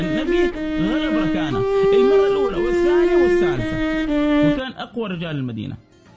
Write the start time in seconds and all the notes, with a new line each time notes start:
0.00 D#4
0.25 F4
0.54 D#4
1.50 G4
2.54 F4
3.57 D#4
4.07 D4